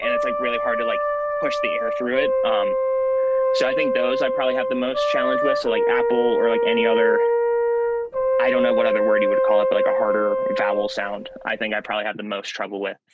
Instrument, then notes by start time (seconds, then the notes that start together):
horn
0.00 D5
2.12 C5
4.93 D5
5.65 A#4
8.12 C5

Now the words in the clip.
And it's like really hard to like push the air through it. Um, so I think those I probably have the most challenge with. So like apple or like any other I don't know what other word you would call it, but like a harder vowel sound. I think I probably have the most trouble with.